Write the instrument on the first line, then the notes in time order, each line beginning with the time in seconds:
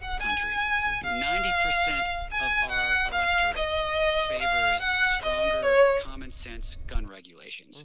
violin
0.00 F#5
0.20 G#5
1.03 F5
2.31 G#5
2.68 F#5
3.12 F5
3.55 D#5
4.40 F5
4.79 F#5
5.23 D#5
5.62 C#5